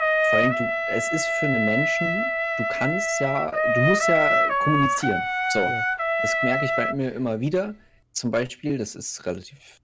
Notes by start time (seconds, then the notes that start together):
0.00 D#5
0.50 E5
3.52 D#5
4.00 E5
4.49 C#5
5.02 F#5
5.98 E5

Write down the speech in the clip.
Vor allem, du, es ist für einen Menschen, du kannst ja, du musst ja kommunizieren. So. Ja. Das merke ich bei mir immer wieder. Zum Beispiel, das ist relativ